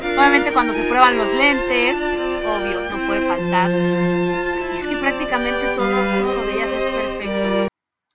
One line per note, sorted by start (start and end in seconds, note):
0.00 0.50 D4
0.00 0.48 F4
0.00 0.96 A#4
0.00 0.49 F5
0.48 0.72 D#4
0.48 0.97 D#4
0.48 0.73 G5
0.73 0.97 F4
0.73 0.97 G#5
0.97 1.45 E4
0.97 1.45 G4
0.97 1.94 C5
0.97 1.44 A#5
1.44 1.69 F4
1.44 2.90 F4
1.44 2.40 A5
1.71 1.92 E4
1.92 2.16 D4
1.92 2.91 D5
2.17 2.41 C4
2.41 2.89 A#3
2.41 3.36 G5
2.91 3.38 C4
2.91 3.39 E4
2.91 4.82 C5
3.36 4.33 F3
3.36 5.30 F4
3.36 5.28 A5
4.33 4.57 F4
4.59 4.81 E4
4.81 5.04 D4
4.81 5.77 D5
5.04 5.28 C4
5.30 5.78 B3
5.30 7.44 G4
5.30 5.79 G5
5.77 6.25 G3
5.77 6.25 B4
5.77 6.24 F5
6.24 7.21 C4
6.24 7.24 C5
6.24 7.20 D#5
7.24 7.68 G3
7.24 7.68 A#4
7.24 7.68 D5
7.44 7.68 F4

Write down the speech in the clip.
Obviamente cuando se prueban los lentes, obvio, no puede faltar. Y es que prácticamente todo, todo lo de ellas es perfecto.